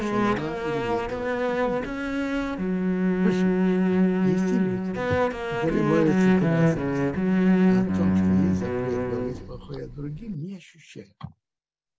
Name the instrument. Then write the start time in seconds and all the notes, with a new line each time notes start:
cello
0.00 G#3
0.37 A#3
1.09 B3
1.84 C#4
2.57 F#3
4.95 B3
5.31 A#3
5.69 G#3
6.06 F#3
6.41 E3
6.76 C#3
7.15 F#3
7.87 F#2
8.60 B2